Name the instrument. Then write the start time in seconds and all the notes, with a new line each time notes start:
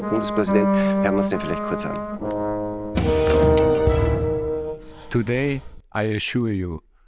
bassoon
0.00 G#3
0.45 G3
1.30 G#3
2.20 G#2
3.02 D#3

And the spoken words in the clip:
Bundespräsident. Hören wir uns den vielleicht kurz an. Today, I assure you,